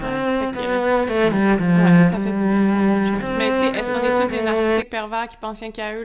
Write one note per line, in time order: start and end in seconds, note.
0.00 0.54 C4
0.54 1.07 B3
1.08 1.31 A3
1.31 1.58 G3
1.58 2.12 F3
2.13 3.20 G3
3.21 3.75 C4
3.76 4.29 B3
4.30 4.82 A3